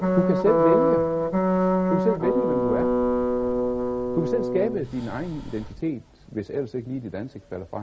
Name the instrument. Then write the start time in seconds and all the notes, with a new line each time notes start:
bassoon
0.00 F#3
0.43 E3
1.31 F#3
2.19 B2